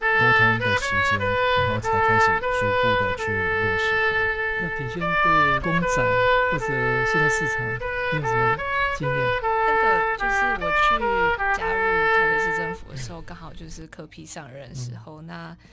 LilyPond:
\new Staff \with { instrumentName = "oboe" } { \time 4/4 \tempo 4 = 150 a'4. b'8 cis''4 b'4~ | b'8 a'4. b'2 | a'1~ | a'8 d''4. cis''8 b'4.~ |
b'8 a'2. b'8~ | b'8 a'4 cis''4 b'4 a'8~ | a'4. g'4 d''4 ais'8~ | ais'8 g'8 a'2. | }